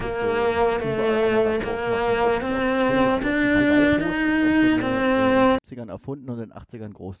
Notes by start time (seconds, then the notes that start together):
0.00 A#3
0.80 A3
1.63 A#3
2.41 C4
3.22 D4
4.00 D#4
4.81 C4